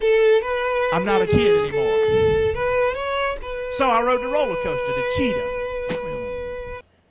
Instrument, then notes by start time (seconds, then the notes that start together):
violin
0.01 A4
0.41 B4
1.06 A4
1.26 G#4
1.71 A4
2.54 B4
2.94 C#5
3.42 B4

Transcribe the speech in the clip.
I'm not a kid anymore. So I rode the roller coaster, the cheetah.